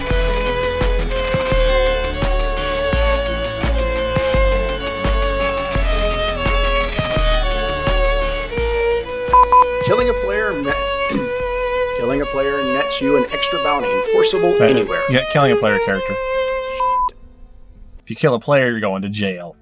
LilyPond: \new Staff \with { instrumentName = "violin" } { \time 4/4 \tempo 4 = 113 b'2 c''2 | cis''2. c''4~ | c''4 cis''2 dis''4 | cis''4 dis''4 cis''2 |
ais'4 b'2. | cis''4 b'2 cis''4~ | cis''8 b'8 cis''4 b'8 a'8 gis'4 | cis''8 dis''8 gis'8 ais'8 c''2 | }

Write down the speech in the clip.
Killing a player Killing a player nets you an extra bounty enforceable Uh, anywhere. Yeah, killing a player character. If you kill a player, you're going to jail.